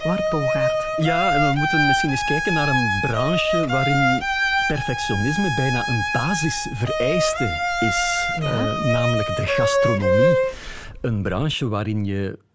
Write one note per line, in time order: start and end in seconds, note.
0.00 1.04 D#5
1.04 1.56 F5
1.56 2.08 G5
2.08 3.13 G#5
3.13 3.66 D#5
3.68 4.20 F5
4.20 4.73 G5
4.74 6.85 G#5
6.85 7.35 D#5
7.35 8.40 F5
8.41 9.46 D#5
9.46 9.99 C#5
10.01 10.53 C5